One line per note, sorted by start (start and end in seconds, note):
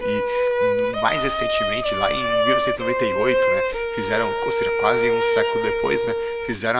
0.00 0.93 B4
0.93 1.83 D#5
1.83 2.77 D5
2.79 3.72 C5
3.72 6.54 A#4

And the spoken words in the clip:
E mais recentemente, lá em 1998, né, fizeram, ou seja, quase um século depois, né, fizeram